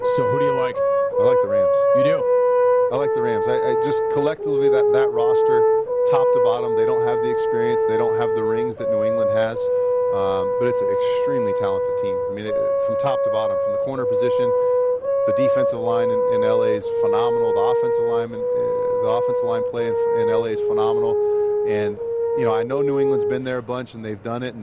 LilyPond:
\new Staff \with { instrumentName = "horn" } { \time 4/4 \tempo 4 = 82 b'4 cis''8 b'8 cis''4 b'4 | a'2 gis'4 a'4 | b'4 a'2. | cis''4 b'2.~ |
b'4 cis''2 b'4~ | b'8 cis''4 b'4. ais'4~ | ais'4 b'2 ais'4 | gis'2 ais'4 gis'4 | }